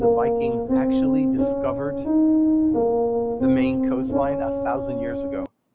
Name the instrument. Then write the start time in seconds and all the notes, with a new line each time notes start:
tuba
0.00 A#3
0.68 C4
1.38 C#4
2.05 D#4
2.74 A#3
3.40 C4
4.11 C#4